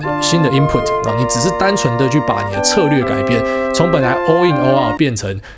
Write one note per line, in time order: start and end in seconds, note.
0.00 0.30 D4
0.00 2.51 F4
0.00 0.53 D5
0.00 0.50 A5
0.30 0.54 C4
0.52 0.79 A#3
0.52 1.02 D#5
0.52 1.01 C6
0.80 1.03 A3
1.02 2.52 A#3
1.02 3.01 D5
1.02 2.52 A#5
2.52 3.04 B3
2.52 3.00 D4
2.52 3.01 G5
3.00 4.02 C4
3.00 3.99 G4
3.00 4.49 C5
3.00 4.00 E5
3.99 4.97 F4
3.99 4.51 F4
3.99 4.49 A5
4.49 4.97 D4
4.49 4.97 D5
4.49 4.74 G5
4.77 4.97 A#5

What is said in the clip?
新的 input 啊，你只是单纯的去把你的策略改变，从本来 all in all out 变成。